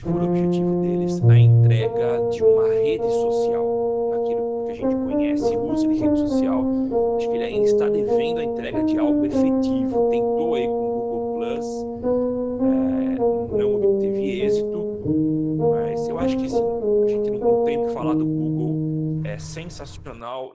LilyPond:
\new Staff \with { instrumentName = "tuba" } { \time 4/4 \tempo 4 = 100 f2 ais,4 ais4 | a4 ais2. | c'8 d'8 ais8 dis'8 d'8 c'4 ais8~ | ais8 gis4 ais4 dis'8 d'8 c'8~ |
c'8 ais2.~ ais8 | b4 c'4 ais8 gis8 g4 | gis4 dis4 ais4 c'8 ais8 | gis4 ais4 dis2 | }